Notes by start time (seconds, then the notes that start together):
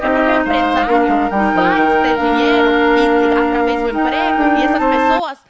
0.00 C4 D#4 G4 D#5
0.44 G#3 C5 F5
0.86 A#3 D4 A#4
1.07 G#3
1.30 G3 D#4 G5
1.54 F3
1.75 D#3
2.16 A#3 D4 F5
3.90 D#4 G5
4.36 D4
4.78 C4 C5 A5